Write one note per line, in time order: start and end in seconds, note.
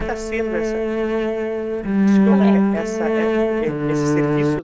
0.00 1.84 A3
1.84 2.76 G3
2.76 3.67 A3
3.67 4.59 D3